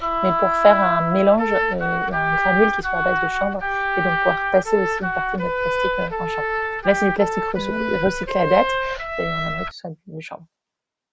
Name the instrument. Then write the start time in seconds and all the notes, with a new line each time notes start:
oboe
0.00 E4
1.38 A4
1.79 F#4
2.11 G4
2.82 F#4
3.60 G4
4.65 A4
5.01 F#4
5.38 B4
6.10 A4
6.83 G4
7.18 A4
7.54 B4
8.26 C5
8.98 E5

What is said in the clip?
mais pour faire un mélange, un granule qui soit à base de chambre, et donc pouvoir passer aussi une partie de notre plastique en chambre. Là, c'est du plastique mmh. recyclé à date, et on aimerait que ce soit du chambre.